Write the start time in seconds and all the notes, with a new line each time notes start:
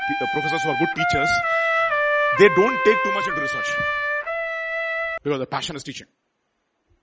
0.00 G5
0.97 F5
1.43 E5
1.90 D5
2.36 C5
3.29 D5
4.25 E5